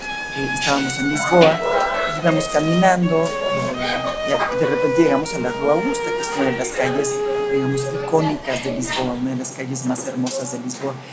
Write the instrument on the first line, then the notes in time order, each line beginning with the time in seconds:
violin
0.00 G#5
0.74 F#5
1.50 E5
2.20 D#5
3.02 C#5
3.73 D#5
4.48 B4
5.23 A#4
6.75 G#4